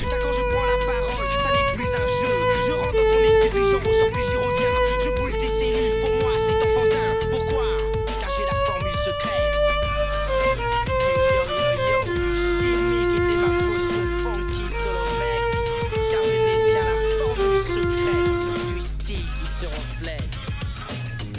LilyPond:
\new Staff \with { instrumentName = "violin" } { \time 4/4 \tempo 4 = 102 b'2 cis''4 b'4~ | b'4 a'4 g'8 a'8 b'4~ | b'4 a'2.~ | a'2 cis''4 d''4~ |
d''4. c''8 ais'8 c''4 d''8 | c''8 f'2.~ f'8~ | f'4 ais'2 a'4~ | a'4. g'8 f'2 | }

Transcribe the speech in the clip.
Car quand je prends la parole, ça n'est plus un jeu. Je rentre dans ton esprit, puis j'en ressors, puis j'y reviens. Je brûle tes cellules, pour moi c'est enfantin. Pourquoi? Car j'ai la formule secrète. Hey yo yo yo, chimique était ma potion funky solo mec. Car je détiens la formule secrète du style qui se reflète.